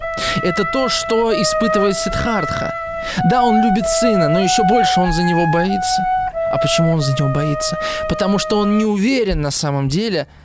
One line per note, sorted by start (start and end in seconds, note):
0.00 1.25 E5
1.28 1.88 D#5
1.88 3.14 E5
3.15 3.78 F#5
3.79 4.40 E5
4.40 5.03 F#5
5.03 5.66 G#5
5.67 6.30 F#5
6.32 6.95 E5
6.97 8.85 D#5